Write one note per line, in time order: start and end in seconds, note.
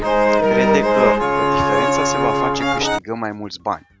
0.00 0.42 G#3
0.00 1.19 D#4
0.00 0.38 G#4
0.00 0.42 C5
0.38 0.81 G3
0.38 0.78 A#4
0.38 0.82 A#4
0.81 1.20 G#3
0.81 2.99 G#4
0.81 1.20 C5
1.19 2.99 C#3
1.19 2.59 F4
1.19 2.59 C#5
2.59 2.80 C#4
2.59 2.79 F5
2.82 2.99 D#4
2.82 2.99 F#5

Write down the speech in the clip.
crede că diferența se va face câștigăm mai mulți bani.